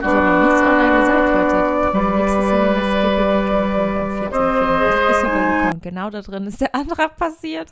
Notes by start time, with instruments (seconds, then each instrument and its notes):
0.00 bassoon B3, clarinet D4, oboe F#4, flute D5
1.92 bassoon G3, clarinet G4, oboe B4
4.30 bassoon C4, oboe C5, flute D#5
4.77 clarinet G#4
4.88 bassoon G#3
5.24 clarinet D#4, flute G#5